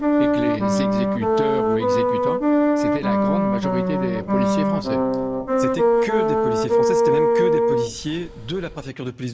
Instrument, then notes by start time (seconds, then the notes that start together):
bassoon
0.00 D4
0.58 G3
1.20 A3
1.79 B3
2.39 D4
3.02 G3
3.61 F#3
4.26 G3
4.82 C3
5.46 C4
5.77 A#3
6.06 A3
6.68 A#3